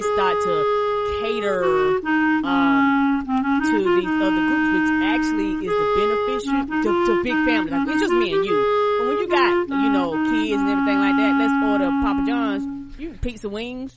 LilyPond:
\new Staff \with { instrumentName = "clarinet" } { \time 4/4 \tempo 4 = 149 gis'1 | fis'4 dis'4 cis'2 | c'8 cis'8 dis'8 f'8 dis'2~ | dis'2 gis'2 |
cis'8 dis'8 f'4 dis'4 cis'8 dis'8 | f'8 g'8 gis'2 f'4 | cis'4 dis'4 cis'2~ | cis'1 | }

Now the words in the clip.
start to cater um to these other groups which actually is the beneficial to, to big families. Like it's just me and you. But when you got you know kids and everything like that let's order papa john's. You can pizza wings,